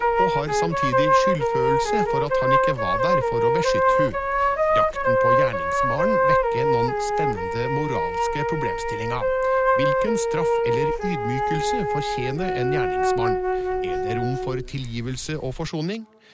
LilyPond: \new Staff \with { instrumentName = "flute" } { \time 4/4 \tempo 4 = 131 ais'4 gis'8 cis''8 c''4 ais'4 | gis'8 ais'8 c''4 cis''8 c''8 ais'4 | c''4 cis''4 dis''8. cis''16 c''4 | cis''4 c''4 ais'4 gis'4 |
ais'1 | c''2 ais'2 | gis'2. fis'4~ | fis'1 | }